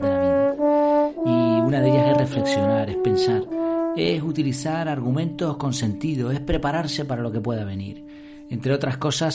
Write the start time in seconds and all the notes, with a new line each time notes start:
0.00 C#4
0.57 D4
1.16 E4
1.74 D4
2.29 C#4
2.88 F#4
3.46 E4
4.03 D4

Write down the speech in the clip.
de la vida. Y una de ellas es reflexionar, es pensar, es utilizar argumentos con sentido, es prepararse para lo que pueda venir. Entre otras cosas,